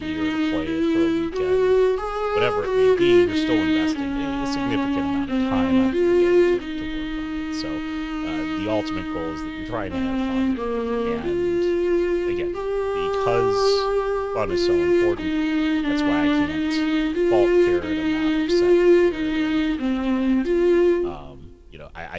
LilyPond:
\new Staff \with { instrumentName = "viola" } { \time 4/4 \tempo 4 = 91 dis'4 e'4 fis'4 gis'4 | fis'8 f'8 dis'4 cis'2 | c'4 f'4 dis'2~ | dis'2. c'4 |
ais4 f'2 g'4~ | g'2 f'4 dis'4 | d'4 dis'4 f'4 dis'4 | f'4 dis'4 c'4 f'4 | }